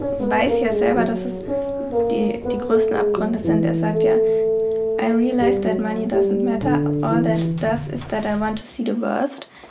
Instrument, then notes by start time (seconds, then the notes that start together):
tuba
0.00 C#4
0.20 B3
0.48 A#3
0.70 G#3
0.96 F#3
1.47 C#4
1.92 A#3
2.45 B3
2.68 A3
2.92 G#3
3.15 F#3
3.44 E3
3.92 A3
5.40 G3
5.63 F#3
6.12 G3
6.62 D3
7.08 E3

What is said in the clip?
weiß ja selber, dass es die, die größten Abgründe sind. Er sagt ja, I realize that money doesn't matter. All that does is that I want to see the worst.